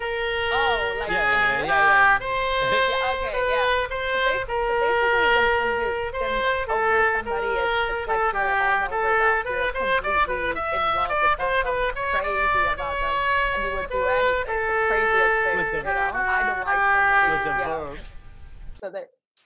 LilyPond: \new Staff \with { instrumentName = "oboe" } { \time 4/4 \tempo 4 = 108 ais'2 gis'4 g'4 | c''2 b'4 c''4 | ais'2. c''4 | a'4 ais'4. a'8 g'4 |
a'4 b'8 c''8 d''8 b'8 e''4 | d''8 c''8 b'8 cis''8 d''4 cis''4~ | cis''4 b'4 a'2~ | a'8 g'8 fis'4 g'2 | }